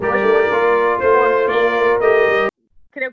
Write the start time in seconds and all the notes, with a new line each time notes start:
0.00 G3 G4 A#4 D5
0.21 A3
0.50 A#3 F4
0.99 A3 C5
1.48 A#3 A#4 D5
2.00 A3 G4 D#5
2.27 G3